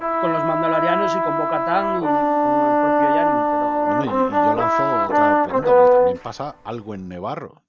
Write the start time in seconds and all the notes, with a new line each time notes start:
0.00 E4
2.03 D4
4.09 C4
4.31 D4
4.58 E4
5.11 D4
5.49 C4
5.63 B3